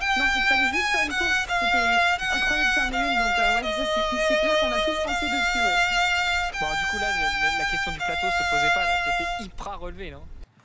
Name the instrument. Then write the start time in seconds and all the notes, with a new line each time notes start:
violin
0.00 G5
0.72 G#5
1.10 F#5
1.48 F5
2.18 F#5
2.92 F5
3.62 D#5
5.07 F5
6.53 G5
7.99 F5